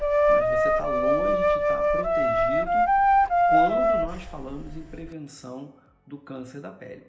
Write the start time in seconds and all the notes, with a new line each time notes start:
0.00 D5
0.40 D#5
0.82 D5
2.03 E5
2.65 F5
2.86 G5
3.29 F5
3.68 E5